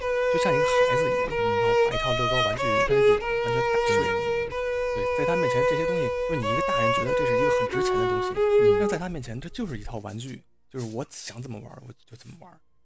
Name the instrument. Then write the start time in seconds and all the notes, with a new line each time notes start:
violin
0.00 B4
1.30 A#4
1.91 D#5
2.57 C#5
2.88 G#4
3.20 A#4
4.50 B4
6.41 C#5
7.05 B4
7.72 F#4
8.34 G#4